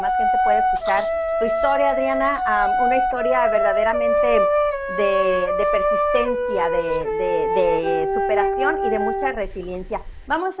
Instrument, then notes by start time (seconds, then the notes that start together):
flute
0.00 F#5
0.80 E5
2.35 F#5
3.15 E5
3.92 D5
4.71 C#5
5.47 D5
6.24 B4
7.03 A4
7.81 G4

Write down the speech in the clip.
más gente pueda escuchar tu historia, Adriana. Una historia verdaderamente de, persistencia, de superación y de mucha resiliencia. Vamos